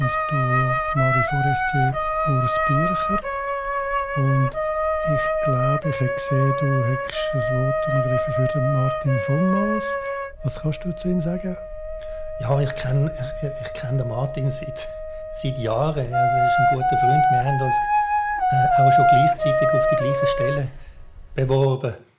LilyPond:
\new Staff \with { instrumentName = "flute" } { \time 4/4 \tempo 4 = 93 dis''4. e''8 fis''4 dis''4~ | dis''4 cis''2 dis''4~ | dis''4 cis''2 dis''4~ | dis''2 cis''2 |
dis''1~ | dis''1~ | dis''4 f''4 fis''4 gis''4~ | gis''8 fis''8 f''4 dis''4 cis''4 | }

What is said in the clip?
und das Duo Marie Forestier Urs Bircher. Und ich glaube, ich habe gesehen, du hast ein Votum ergriffen für den Martin von Moos. Was kannst du zu ihm sagen? Ja, ich kenne ich, ich kenn den Martin seit, seit Jahren. Also er ist ein guter Freund. Wir haben uns äh, auch schon gleichzeitig auf die gleiche Stelle beworben.